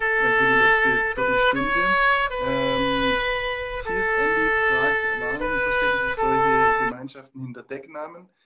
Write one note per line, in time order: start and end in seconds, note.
0.00 1.15 A4
1.16 1.55 B4
1.55 2.29 C#5
2.29 3.83 B4
3.85 5.39 A4
5.40 6.16 B4
6.17 6.92 A4